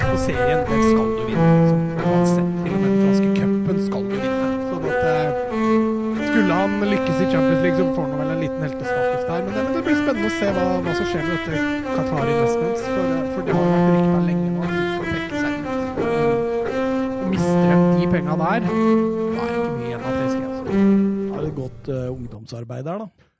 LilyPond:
\new Staff \with { instrumentName = "double bass" } { \time 4/4 \tempo 4 = 90 c'8 b8 a4 e4 f4 | g2~ g16 c'4 b8.~ | b16 a4 d'4 c'4.~ c'16~ | c'4~ c'16 b4 c'8 d'8 e'8 c'16~ |
c'16 f'8 e'8 d'8 c'8 ais4 c'8.~ | c'16 f4.~ f16 f'8 e'8 d'8 c'8 | ais4 c'4 f2 | a4 ais4 c'4 g4 | }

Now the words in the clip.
For serien, den skal du vinne, liksom. Uansett. Til og med den franske cupen skal du vinne. Sånn at skulle han lykkes i Champions League, så får han vel en liten heltestatus der. Men det, men det blir spennende å se hva, hva, som skjer med dette Qatar Investments. For, eh, for det har jo vært rykta lenge nå at de skal trekke seg ut. Eh, mm. Og mister de de penga der, da er det ikke mye igjen av PSG. altså. Det er godt uh, ungdomsarbeid der, da.